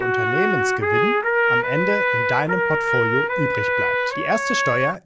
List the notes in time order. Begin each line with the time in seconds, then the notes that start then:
0.00 F#4
0.81 G#4
1.23 A#4
1.63 B4
2.48 A#4
3.29 B4
4.11 C#5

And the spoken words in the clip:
Unternehmensgewinn am Ende in deinem Portfolio übrig bleibt. Die erste Steuer